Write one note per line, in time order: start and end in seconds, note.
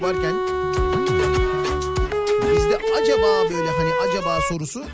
0.00 2.09 F#4
2.09 2.79 G#4
2.81 3.51 A4
3.52 4.20 B4
4.20 4.54 C#5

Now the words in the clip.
varken bizde acaba böyle hani acaba sorusu